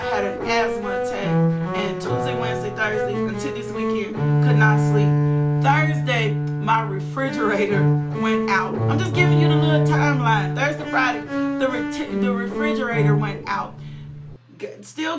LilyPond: \new Staff \with { instrumentName = "double bass" } { \time 4/4 \tempo 4 = 144 b4 ais4 b4 e4 | fis4 b,2 b8 a8 | gis4 a4 d2~ | d1~ |
d4. d'4 d4 a8~ | a4 a,4 d2~ | d2 d'4 cis'4 | d'4 g4 a4 d4 | }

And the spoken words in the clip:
had an asthma attack. And Tuesday, Wednesday, Thursday, until this weekend, could not sleep. Thursday, my refrigerator went out. I'm just giving you the little timeline. Thursday, Friday, the, re- the refrigerator went out. Still